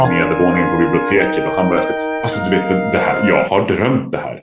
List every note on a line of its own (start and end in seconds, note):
0.00 1.17 D4
0.00 1.15 F4
0.00 2.92 A#4
0.00 1.18 G#5
1.17 3.48 D#4
1.17 2.32 D#4
1.17 2.32 G5
2.32 3.48 A#3
2.32 3.48 F5
2.93 3.48 C5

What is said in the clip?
går till nedervåningen på biblioteket. Och han börjar. Alltså du vet, det här, jag har drömt det här.